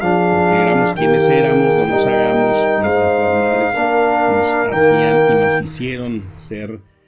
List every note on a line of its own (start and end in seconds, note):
0.00 0.93 F3
0.00 0.96 D4
0.00 0.94 G#4
0.00 0.94 F5
0.93 1.87 D#3
0.93 1.88 A#3
0.93 1.43 G4
0.93 2.83 G5
1.43 1.88 G#4
1.88 2.82 G3
1.88 3.74 D#4
1.88 2.82 A#4
2.82 3.75 G#3
2.82 3.73 C5
2.82 4.71 F5
3.73 4.69 A#3
3.73 4.68 D4
3.73 5.61 A#4
4.69 5.65 D#3
4.69 5.63 A#3
4.69 5.64 G5